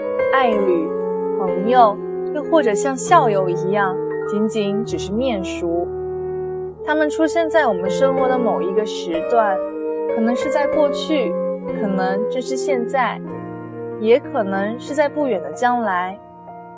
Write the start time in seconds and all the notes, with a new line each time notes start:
0.00 B4
0.81 A4
1.61 G4
1.89 F#4
2.38 G#4
2.97 A4
4.58 G4
4.84 F#4
5.14 E4
5.66 F#4
6.76 A4
9.20 D5
9.71 A#4
10.24 C5
10.49 D5
11.06 C5
11.61 B4
11.75 A4
11.89 B4
12.43 G4